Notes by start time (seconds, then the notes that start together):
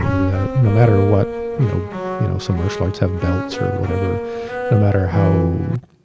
0.02 C#4
0.32 C4
0.64 A#3
1.60 G#3
1.91 F#3
2.55 G#3
3.19 C#4
3.52 B3
3.85 A#3
4.47 B3
5.11 E3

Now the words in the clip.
me that no matter what you know you know some martial arts have belts or whatever. No matter how